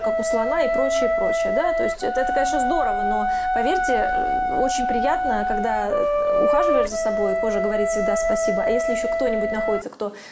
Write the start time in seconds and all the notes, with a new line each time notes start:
0.00 E5
1.99 F#5
5.88 D5
6.89 E5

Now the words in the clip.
как у слона и прочее, прочее, да, то есть это, это конечно, здорово, но поверьте, очень приятно, когда ухаживаешь за собой, кожа говорит всегда спасибо. А если еще кто-нибудь находится, кто